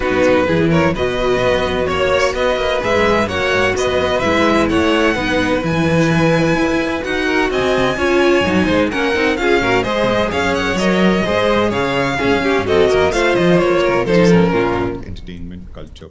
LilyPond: <<
  \new Staff \with { instrumentName = "violin" } { \time 4/4 \tempo 4 = 128 b'4. cis''8 dis''2 | cis''4 dis''4 e''4 fis''4 | dis''4 e''4 fis''2 | gis''2. fis''4 |
gis''2. fis''4 | f''4 dis''4 f''8 fis''8 dis''4~ | dis''4 f''2 dis''4 | f''8 dis''8 cis''4 c''8 ais'4. | }
  \new Staff \with { instrumentName = "violin" } { \time 4/4 fis'4 gis'8 ais'8 b'2 | cis''4 b'2 cis''4 | b'2 cis''4 b'4~ | b'2.~ b'8 ais'8 |
dis''4 cis''4. c''8 ais'4 | gis'8 ais'8 c''4 cis''2 | c''4 cis''4 gis'8 g'8 a'8 ais'8 | c''4. ais'8 a'4 f'4 | }
  \new Staff \with { instrumentName = "viola" } { \time 4/4 dis'4 e'4 fis'2~ | fis'2 gis'4 fis'4~ | fis'4 e'2 dis'4 | e'2. fis'4~ |
fis'4 f'4 dis'4 cis'8 dis'8 | f'8 fis'8 gis'2 ais'4 | gis'2 cis'4 fis'4 | f'2 dis'8 cis'4. | }
  \new Staff \with { instrumentName = "cello" } { \time 4/4 b4 e4 b,4 b4 | ais4 b8 ais8 gis4 ais4 | b4 gis4 a4 b4 | e2 e'4 dis'4 |
c'4 cis'4 fis8 gis8 ais8 c'8 | cis'4 gis4 cis'4 fis4 | gis4 cis4 cis'4 c'8 ais8 | a8 f8 ais4 f4 ais,4 | }
>>